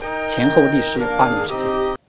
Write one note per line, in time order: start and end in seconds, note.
0.00 0.48 D#4
0.00 0.98 D#4
0.00 1.24 A#4
0.00 0.99 G5
0.48 0.97 D#3
0.98 1.50 A#3
0.98 1.48 D4
0.98 1.49 F5
1.25 1.48 G#4
1.48 1.96 C4
1.48 1.96 D#4
1.48 1.96 G4
1.48 1.96 D#5